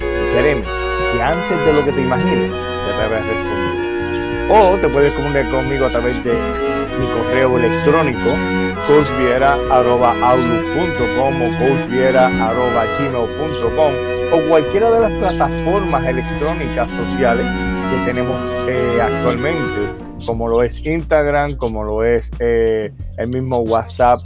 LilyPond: <<
  \new Staff \with { instrumentName = "violin" } { \time 4/4 \tempo 4 = 96 cis''4 fis''4 f''4 ais''4 | gis''1 | fis''2 e''4 dis''4 | gis''4 fis''4 e''4 dis''4 |
e''4 fis''4 gis''4 fis''4 | e''4 dis''2. | gis''2. fis''4~ | fis''8 e''8 dis''4 e''4 fis''4 | }
  \new Staff \with { instrumentName = "violin" } { \time 4/4 gis'4 cis''4 b'4 ais'4 | dis''4 cis''8 b'8 ais'2~ | ais'2 gis'4 fis'8 b'8~ | b'4 ais'4 b'8 cis''8 b'4~ |
b'2. ais'4 | b'1~ | b'1 | ais'4 fis'4 gis'4 fis'4 | }
  \new Staff \with { instrumentName = "viola" } { \time 4/4 f'4 fis'4 gis'4 fis'4~ | fis'4 f'2. | dis'4. cis'8 b8 cis'8 dis'4 | e'8 dis'8 cis'4 gis'4 fis'4 |
e'4. dis'8 e'8 dis'8 cis'4 | gis'4 fis'2. | e'2 dis'4 cis'8 b8 | cis'4 b4. cis'8 dis'4 | }
  \new Staff \with { instrumentName = "cello" } { \time 4/4 b4 ais4 gis4 fis4 | b4 cis'4 d'2 | dis'2 gis8 ais8 b4 | e4 fis4 gis8 ais8 b8 a8 |
gis8 e8 b4 e4 fis4 | gis8 ais8 b2. | e2. fis4~ | fis4 b,4 gis8 e8 b8 ais8 | }
>>